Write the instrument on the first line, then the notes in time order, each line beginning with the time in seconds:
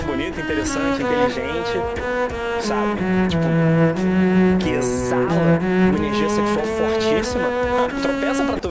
cello
0.00 E4
0.36 D#4
0.67 C#4
1.00 B3
1.30 A#3
1.99 B3
2.30 A#3
2.63 G#3
2.99 F#3
3.30 E3
3.95 F#3
4.62 B2
5.28 E3
5.60 F#3
5.93 G#3
6.58 A3
7.23 B3
7.90 C#4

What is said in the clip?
bonita, interessante, inteligente, sabe? Tipo, que exala uma energia sexual fortíssima. Tropeça pra tu